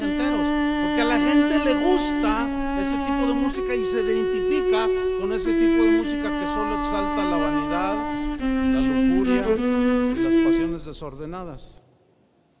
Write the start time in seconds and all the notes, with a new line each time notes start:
0.00 D4
2.35 C#4
3.53 F#4
5.44 E4
6.03 D4
8.39 C4
9.25 B3
9.45 A3
9.56 B3
10.16 E4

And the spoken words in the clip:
enteros? Porque a la gente le gusta ese tipo de música y se identifica con ese tipo de música que solo exalta la vanidad, la lujuria y las pasiones desordenadas.